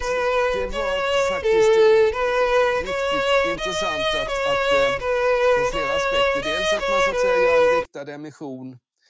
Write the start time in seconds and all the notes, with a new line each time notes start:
0.00 B4
0.72 C#5
1.43 A4
2.12 B4
2.85 C#5
3.57 D#5
4.27 C#5
5.00 B4
5.72 C#5
6.42 D#5
6.79 C#5
7.12 B4